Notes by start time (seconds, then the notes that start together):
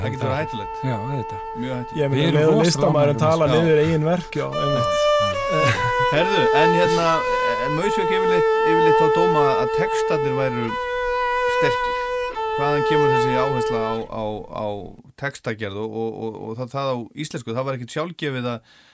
0.00 A4
4.52 D5
5.33 C#5
5.75 B4
6.18 A4
7.02 B4
7.79 A4
10.67 B4
12.34 A4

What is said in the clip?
það getur verið hættulegt. Já, auðvitað. mjög ég hættulegt myndi að erum leiða rosalega listamæður ánægðir tala niður eigin verk, já, einmitt. Herðu, en hérna en Mausvek yfirleitt, yfirleitt á dóma að textarnir væru sterkir. Hvaðan kemur þessi áhersla á, á, á textagerð og, og, og, og það, það á íslensku, það var ekkit sjálfgefið að